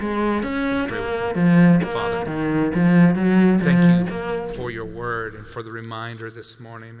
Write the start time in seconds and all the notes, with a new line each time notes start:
0.00 G#3
0.43 C#4
0.89 A#3
1.35 F3
1.83 A#3
2.26 D#3
2.74 F3
3.14 F#3
3.61 F3
4.10 A#3